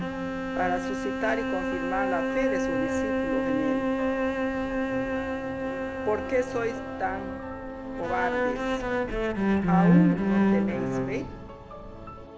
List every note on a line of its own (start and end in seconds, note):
0.00 8.03 C4
8.03 8.56 B3
8.56 8.80 C4
8.80 9.07 B3
9.10 9.35 A3
9.35 9.62 G3
9.63 10.16 F3
10.16 10.70 G3
10.71 11.25 C3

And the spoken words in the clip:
para suscitar y confirmar la fe de sus discípulos en Él. ¿Por qué sois tan cobardes? ¿Aún no tenéis fe?